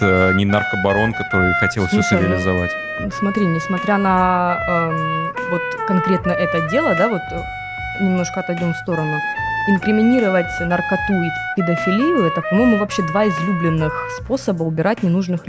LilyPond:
\new Staff \with { instrumentName = "trumpet" } { \time 4/4 \tempo 4 = 135 f''4 fis''4 gis''8 fis''8 f''4 | fis''8 f''8 dis''2 cis''4~ | cis''2 e''4 cis''4 | b'4 a'4 d''4 e''4 |
fis''1 | gis''4 a''4 fis''2 | gis''4 fis''4 e''4 cis''4 | dis''4 cis''2 b'4 | }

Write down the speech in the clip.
а не наркобарон, который хотел Слушай, все это реализовать. Ну, смотри, несмотря на э, вот конкретно это дело, да, вот э, немножко отойдем в сторону, инкриминировать наркоту и педофилию– это, по-моему, вообще два излюбленных способа убирать ненужных